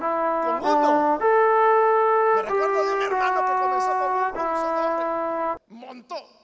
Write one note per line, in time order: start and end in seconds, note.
0.00 0.62 E4
0.63 1.20 D4
1.20 2.44 A4
2.49 3.10 G4
3.10 4.34 F#4
4.34 5.57 E4